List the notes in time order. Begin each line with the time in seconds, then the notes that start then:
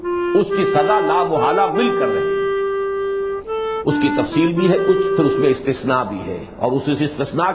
0.00 F4
0.48 G4
1.31 A4
1.71 G4
3.44 A4
3.85 D4
4.28 E4
4.54 F4
4.73 G4